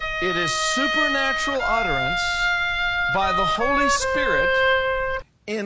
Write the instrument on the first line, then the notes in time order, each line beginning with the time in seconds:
oboe
0.00 D#5
1.59 F5
3.20 D#5
3.59 C#5
4.00 C5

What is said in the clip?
it is supernatural utterance by the Holy Spirit in